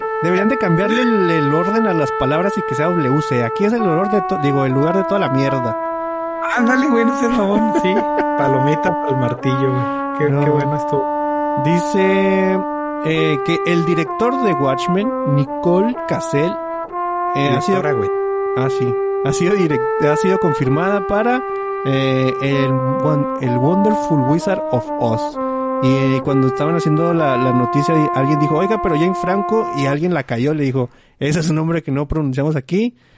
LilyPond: \new Staff \with { instrumentName = "trombone" } { \time 4/4 \tempo 4 = 64 a'1 | fis'4 e'2 cis'4 | d'2 cis'4 d'4~ | d'2 g'4 f'4 |
c'8 d'8 e'4 f'4 g'4~ | g'4 a'4 g'2 | c'4 d'4 dis'8 d'8 c'4 | g'4 f'2. | }